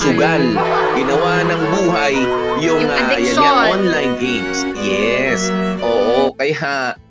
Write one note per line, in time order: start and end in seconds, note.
0.00 0.78 E3
0.00 0.50 E4
0.00 0.52 G#4
0.00 1.58 B4
0.50 1.03 F#4
0.50 1.05 A4
0.80 1.07 D#3
1.03 1.59 E3
1.03 2.09 E4
1.03 1.58 G#4
1.58 2.11 A3
1.58 1.84 A4
1.58 2.11 C#5
1.86 2.11 C#5
2.11 2.64 B2
2.11 2.64 F#4
2.11 2.35 B4
2.11 2.61 D#5
2.35 2.61 A4
2.61 3.15 B3
2.61 3.17 B3
2.61 2.88 G#4
2.61 2.87 E5
2.89 6.29 F#4
2.89 3.15 D#5
3.15 3.66 A#3
3.15 3.68 C#4
3.15 3.69 C#5
3.66 4.19 B3
3.66 4.21 B3
3.66 4.21 D#5
4.20 4.73 A#3
4.20 4.74 C#4
4.20 4.74 F#5
4.73 5.26 G#3
4.73 5.26 B3
4.73 5.24 D5
5.24 5.79 F#3
5.24 5.79 A#3
5.24 5.77 E5
5.77 6.29 B3
5.77 6.29 D5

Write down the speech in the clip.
sugal. Ginawa ng buhay yung, Yung ah, yan nga, online games. Yes. Oo, kaya